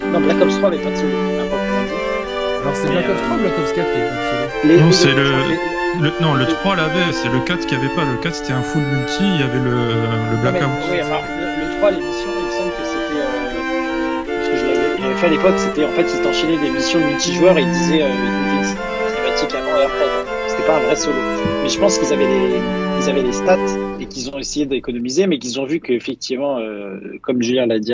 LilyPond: <<
  \new Staff \with { instrumentName = "violin" } { \time 4/4 \tempo 4 = 80 g'4 d''2. | e''4 f''4 g''4 a''4 | g''2 a''4 fis''4~ | fis''4 f''2. |
a''4 g''2 f''4 | e''4 f''4 g''4 a''4 | g''4 f''4 e''4 f''4 | e''8 d''8 c''4 d''4 b'4 | }
  \new Staff \with { instrumentName = "violin" } { \time 4/4 d'4 a'4 b'8 c''8 d''8 b'8 | ais'8 a'4 d''8 c''2 | d''4 c''8 ais'8 a'2~ | a'1 |
d''2 c''8 ais'8 a'4 | ais'4 c''2. | b'4 c''8 d''8 e''8 d''8 c''4 | b'4 a'2 g'4 | }
  \new Staff \with { instrumentName = "viola" } { \time 4/4 b4 d'4 g'2~ | g'4 f'8 ais'8 a'8 g'8 f'4~ | f'8 e'16 d'16 e'2 d'4~ | d'2.~ d'8 f'8~ |
f'4 e'8 d'8 e'4 f'4 | g'4 f'4 e'4 f'8 e'8 | d'4 a'4 g'4 a'4 | e'2 d'2 | }
  \new Staff \with { instrumentName = "cello" } { \time 4/4 g4 fis4 g8 a8 b8 g8 | cis'4 d'4 e'4 f'4 | ais4 c'4 cis'4 d'4~ | d'2 d4 d'4 |
ais4. b8 c'4 d'4 | g4 a4 c'4 f4 | g4 a8 b8 c'8 b8 a4 | gis4 a8 g8 fis4 g4 | }
>>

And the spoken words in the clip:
Non, Black Ops 3 n'avait pas de solo, à proprement dit. Alors c'est Black Ops euh, 3 ou Black Ops 4 qui avait pas de solo? Les, Non, les c'est le- crois que les- les- Le, non, Les le deux. 3 l'avait, c'est le 4 qui avait pas. Le 4 c'était un full multi, il y avait le, le Non, mais, blackout. oui, enfin, le, le 3, les missions, il me semble que c'était. euh, parce que je l'avais j'avais fait à l'époque, c'était en fait, ils t'enchaînaient des missions multijoueurs et ils disaient, euh, ils te mettaient une cinématique avant et après, quoi. C'était pas un vrai solo. Mais je pense qu'ils avaient les, avaient les stats et qu'ils ont essayé d'économiser, mais qu'ils ont vu qu'effectivement, euh, comme Julien l'a dit